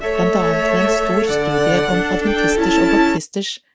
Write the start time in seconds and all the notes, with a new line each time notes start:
0.00 A3 A4 C#5 E5
1.26 D3 D5 F#5
1.90 D4 A4
2.25 G5
2.56 C#4 E4 A5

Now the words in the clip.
blant annet med en stor studie om adventisters og baptisters